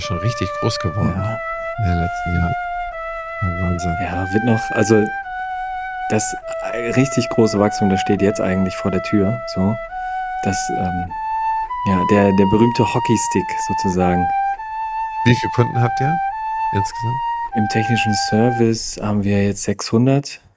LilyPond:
\new Staff \with { instrumentName = "flute" } { \time 4/4 \tempo 4 = 103 d''2 e''4 f''4~ | f''4 e''4. f''8 g''4~ | g''4 fis''2 e''4~ | e''4 fis''4 e''2~ |
e''4 fis''2 a''4 | b''4 ais''2 a''4 | g''4 a''2 g''4 | a''4 ais''4 g''2 | }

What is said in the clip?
schon richtig groß geworden ja. in den letzten Jahren. Ja, Wahnsinn. Ja, wird noch, also das äh, richtig große Wachstum, das steht jetzt eigentlich vor der Tür. So, das, ähm, ja, der, der berühmte Hockeystick sozusagen. Wie viele Kunden habt ihr insgesamt? Im technischen Service haben wir jetzt 600